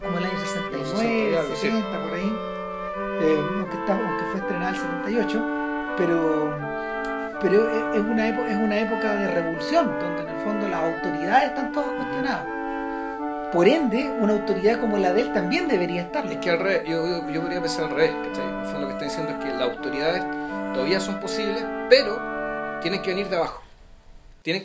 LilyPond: <<
  \new Staff \with { instrumentName = "flute" } { \time 4/4 \tempo 4 = 82 d''4 e''2 d''4~ | d''4 c''4 b'4 a'4 | d''4 e''4 d''4 fis''4 | e''4 d''4 e''4 fis''4 |
g''2 fis''4 e''4 | fis''2 e''4 fis''4~ | fis''4 e''2 fis''4 | e''2 d''2 | }
  \new Staff \with { instrumentName = "oboe" } { \time 4/4 b'4 c''2. | b'4 a'4 g'4 fis'4~ | fis'4 g'4 fis'4 a'4~ | a'4. gis'8 a'2 |
b'4 a'2.~ | a'1 | b'2 a'8 g'8 fis'4 | b'4 a'8 g'8 fis'2 | }
  \new Staff \with { instrumentName = "clarinet" } { \time 4/4 g'2 a'2 | g'8 fis'8 e'4 d'2~ | d'4. cis'8 d'2 | cis'4 d'4 e'4 d'4~ |
d'4 e'4 d'4 cis'4 | d'2 cis'4 d'4~ | d'2 cis'4 d'4~ | d'4 cis'4 a2 | }
  \new Staff \with { instrumentName = "bassoon" } { \time 4/4 g4 c'8 b8 a8 g8 fis4 | g4 a4 b8 c'8 d'4 | b4 a4 d2 | a4 b4 cis'4 d'4 |
b4 cis'4 d'4 a4 | d2 a4 d'8 cis'8 | b8 a8 g4 a4 d4 | g4 a4 d2 | }
>>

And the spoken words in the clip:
como el año 69, 60 y algo, sí. 70, por ahí. Eh, aunque, está, aunque fue estrenada el 78, pero, pero es es una, época, es una época de revolución, donde en el fondo las autoridades están todas cuestionadas. por ende, una autoridad como la de él también debería estar. Es que al revés, yo, yo, yo podría pensar al revés, ¿cachai? En el fondo lo que está diciendo es que las autoridades todavía son posibles, pero tienen que venir de abajo. Tienen